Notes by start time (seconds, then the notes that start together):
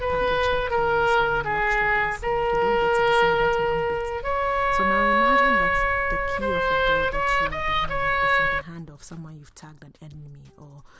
0.00 B4
0.70 A#4
1.44 G#4
2.22 A#4
4.23 C#5
6.41 C5
7.12 C#5
7.51 D#5
7.89 C#5